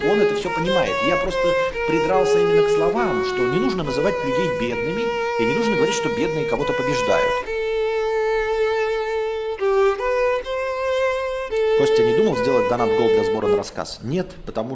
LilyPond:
\new Staff \with { instrumentName = "violin" } { \time 4/4 \tempo 4 = 141 gis'4 ais'8 c''8 cis''4 c''4 | ais'4 gis'2 fis'4~ | fis'4 b'2 ais'4~ | ais'2.~ ais'8 b'8~ |
b'4. a'2~ a'8~ | a'2~ a'8 g'4 b'8~ | b'8 c''2~ c''8 a'4~ | a'4 b'4 a'4. gis'8 | }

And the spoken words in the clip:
он это все понимает. Я просто придрался именно к словам, что не нужно называть людей бедными, и не нужно говорить, что бедные кого-то побеждают. Костя не думал сделать донат гол для сбора на рассказ? Нет, потому